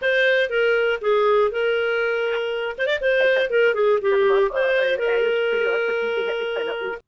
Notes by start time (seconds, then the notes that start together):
0.01 C5
0.49 A#4
1.01 G#4
1.51 A#4
2.78 C5
2.86 D5
3.00 C5
3.50 A#4
3.74 G#4
4.01 G4
4.52 C5
4.98 A#4